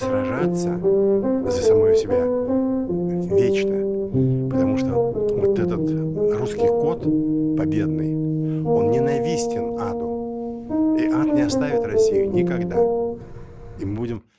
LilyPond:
\new Staff \with { instrumentName = "tuba" } { \time 4/4 \tempo 4 = 146 c'4 f4 g4 c'8 b8 | a4 b4 c'4 f4 | g2 c4 c'4 | ais8 gis8 g8 f8 dis4 gis4 |
ais4 dis2.~ | dis4 ais2.~ | ais2 dis'4. d'8 | c'8 ais8 a8 g8 f4 ais4 | }